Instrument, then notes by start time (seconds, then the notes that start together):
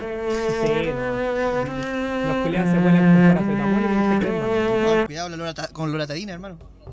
cello
0.00 A3
0.84 B3
1.66 C4
2.54 F3
3.36 G3
4.23 A3